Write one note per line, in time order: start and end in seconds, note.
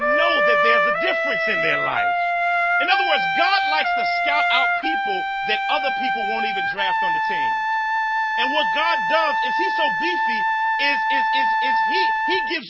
0.00 0.94 D5
0.94 1.91 E5
1.95 2.88 F5
2.88 3.84 G5
3.84 4.80 F5
4.82 6.76 G5
6.76 12.54 A5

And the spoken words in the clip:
know that there's a difference in their life. In other words, God likes to scout out people that other people won't even draft on the team. And what God does is he's so beefy is, is, is, is he, he gives